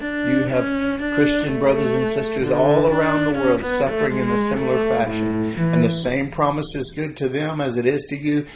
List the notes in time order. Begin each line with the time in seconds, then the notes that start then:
0.00 D4
0.52 C#4
0.99 D4
1.47 A3
2.41 D3
2.90 D4
3.34 C#4
3.61 B3
3.89 A3
4.10 G#3
4.56 A3
5.06 A2
5.56 E3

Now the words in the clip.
You have Christian brothers and sisters all around the world suffering in a similar fashion. And the same promise is good to them as it is to you.